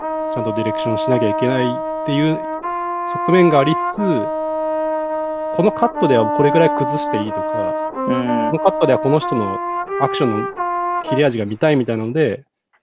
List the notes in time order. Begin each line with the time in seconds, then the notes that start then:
0.00 D#4
2.62 F4
3.97 D#4
5.93 D4
7.26 D#4
7.94 C4
8.24 D4
8.54 D#4
9.20 F4
9.87 G4
10.56 F4
11.05 D#4